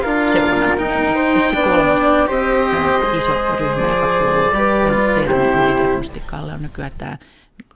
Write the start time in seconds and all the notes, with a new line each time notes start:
0.00 D4 F4 A#4 F5
0.77 D#4 G5
1.14 C5
1.52 B3 D4 D5
2.26 C4 G4 C5 D#5
3.02 G#3 G#4
3.76 F3 D5
4.51 G3 G4 B4
4.88 F4
5.26 C3 E4 G4 C5